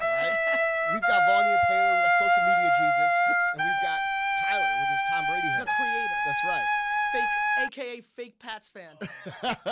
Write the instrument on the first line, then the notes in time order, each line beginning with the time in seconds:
trumpet
0.00 E5
1.01 F5
3.58 G5
5.65 G#5